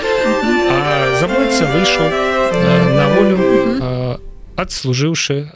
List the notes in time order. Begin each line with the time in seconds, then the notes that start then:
0.00 F4 A4 C5 A5
0.19 D#4 G4
0.39 D4 F4 D5
0.63 C4
0.84 A#3 G4 G5
1.24 A3 C4 C5 F5
1.66 B3 G4 D5
2.11 C4 E5
2.31 C5
2.50 F3 A4 D5
2.92 G3 G4 B4
3.11 F4
3.35 C3 E4 G4 C5